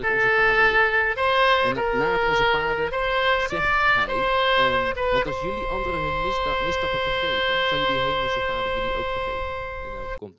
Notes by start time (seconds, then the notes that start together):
0.02 A4
1.16 C5
1.76 A#4
2.91 C5
3.49 D5
4.07 C5
4.96 B4
5.26 C5